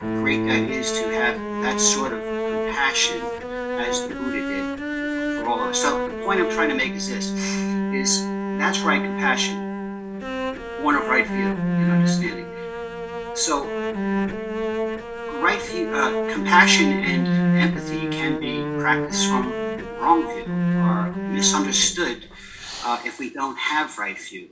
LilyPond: \new Staff \with { instrumentName = "cello" } { \time 4/4 \tempo 4 = 88 a,4 a4 gis4 a4 | ais4 b4 cis'4 d'4 | b4 a4 g2~ | g2. c'8 ais8 |
a8 g8 f4 ais2 | a8 g8 a4 ais4 a4 | g4 f4 dis4 d4 | g8 a8 ais4 f4 g4 | }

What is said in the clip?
great that is to have that sort of compassion as the Buddha did for all of us. So the point I'm trying to make is this: is that's right compassion born of right view and understanding. So, right view, uh, compassion and empathy can be practiced from wrong view or misunderstood uh, if we don't have right view.